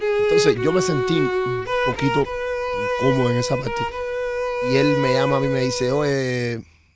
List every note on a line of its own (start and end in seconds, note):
0.00 0.56 G#4
0.56 1.66 F#4
1.66 1.93 B4
1.96 2.23 A#4
2.24 3.63 B4
3.64 3.91 A#4
3.91 6.11 B4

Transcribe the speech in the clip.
Entonces yo me sentí un poquito incómodo en esa parte. Y él me llama a mí y me dice, oye,